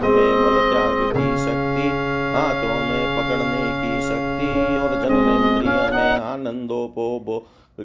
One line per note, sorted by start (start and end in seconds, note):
0.00 1.13 G#3
0.00 1.14 C4
0.00 6.17 G#4
0.00 1.14 D#5
1.14 4.51 C#3
1.14 5.08 C#4
1.14 5.07 F5
4.52 5.06 C#4
5.06 5.64 G#3
5.06 5.62 C4
5.06 5.63 D#5
5.63 5.92 C#4
5.63 6.19 C#4
5.63 5.91 F5
5.91 6.19 D#4
5.91 6.19 F#5